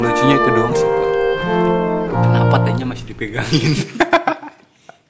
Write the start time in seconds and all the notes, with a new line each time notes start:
0.00 A#3 D4 F4 D5
0.38 A3
0.68 D#3 A#3 G4 C5
1.40 F3 A3 F4
1.74 D#4
2.06 A#2 F3 D4 A#4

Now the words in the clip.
lucunya itu doang sih pak. Kenapa tehnya masih dipegangin?